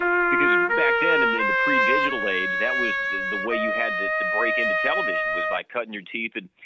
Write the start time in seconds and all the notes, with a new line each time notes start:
0.00 F4
0.69 A#4
1.38 C5
2.08 C#5
3.49 D#5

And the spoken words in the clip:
Because back then, in the, the pre-digital age, that was the way you had to, to break into television was by cutting your teeth at